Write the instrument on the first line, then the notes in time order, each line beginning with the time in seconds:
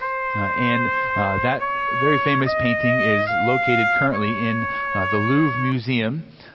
trumpet
0.00 C5
1.59 C#5
2.45 D#5
3.26 F5
4.12 C#5